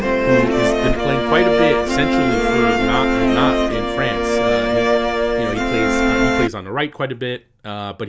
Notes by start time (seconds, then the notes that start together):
0.00 A3 C4 F4 C5
0.51 D5
0.72 D#5
0.95 A#3 D5
1.84 A3 C4 F5
2.32 A#3
2.78 C4
3.26 D#5
3.71 A#3 D5
5.54 A3 C4 F5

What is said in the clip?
who has been playing quite a bit centrally for Nantes not in France. Uh, he you know he plays uh, he plays on the right quite a bit, uh, but